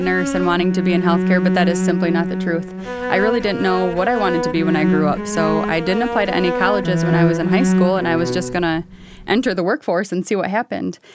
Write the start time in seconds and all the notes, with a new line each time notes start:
0.00 C#4
0.56 F#3
2.84 B3
3.41 A#3
3.97 B3
4.55 F#3
5.16 G#3
5.72 A#3
6.26 B3
6.83 E3
7.41 F#3
7.99 B2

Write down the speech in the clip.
nurse and wanting to be in healthcare, but that is simply not the truth. I really didn't know what I wanted to be when I grew up. So I didn't apply to any colleges when I was in high school, and I was just going to enter the workforce and see what happened.